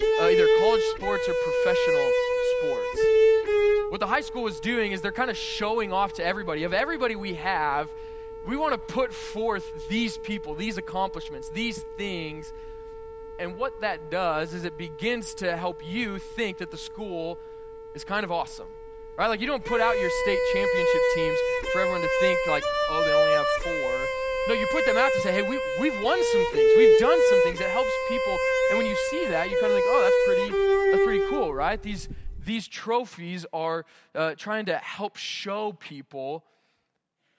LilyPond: \new Staff \with { instrumentName = "violin" } { \time 4/4 \tempo 4 = 61 a'4 b'2 a'8 gis'8 | a'1~ | a'1~ | a'1~ |
a'1 | b'2 c''4 d''4 | c''2~ c''8 ais'8 a'8 b'8 | c''2 b'4 g'4 | }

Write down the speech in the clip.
uh, either college sports or professional sports. What the high school was doing is they're kind of showing off to everybody. Of everybody we have, we want to put forth these people, these accomplishments, these things. And what that does is it begins to help you think that the school is kind of awesome. Right? Like you don't put out your state championship teams for everyone to think like, oh, they only have four. No, you put them out to say, hey, we, we've won some things. We've done some things. It helps people. And when you see that, you kind of think, oh, that's pretty, that's pretty cool, right? These, these trophies are uh, trying to help show people